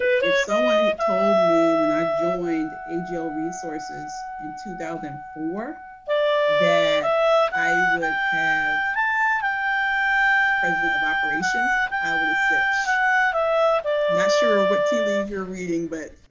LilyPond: \new Staff \with { instrumentName = "clarinet" } { \time 4/4 \tempo 4 = 126 b'8 cis''8 dis''4 e''2~ | e''4 fis''2.~ | fis''1~ | fis''8. d''2 e''4 fis''16~ |
fis''8. g''2 a''4 g''16~ | g''1 | fis''4 g''2 fis''4 | e''4 d''2. | }